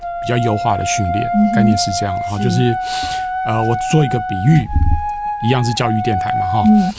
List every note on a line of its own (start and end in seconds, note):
0.00 2.31 F5
2.31 4.62 F#5
4.62 5.76 G#5
5.76 6.91 F#5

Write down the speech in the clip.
比较优化的训练。概念是这样，哈，就是呃，我做一个比喻，一样是教育电台嘛，哈。